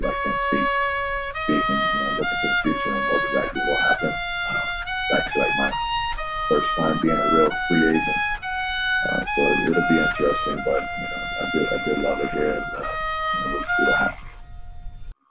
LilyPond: \new Staff \with { instrumentName = "oboe" } { \time 4/4 \tempo 4 = 136 cis''2. dis''4~ | dis''4 f''4 cis''2 | fis''4 f''2 fis''4 | gis''4 ais''4 dis''2 |
e''4 fis''4 gis''4 fis''4~ | fis''4 gis''4 f''4 dis''4 | f''1~ | f''4 dis''2 f''4 | }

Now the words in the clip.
I can't speak, speak and you know, look into the future and what exactly will happen. Uh, it's actually like my first time being a real free agent uh, so it'll be interesting, but you know, I did I did love it here, and uh, you know, we'll see what happens.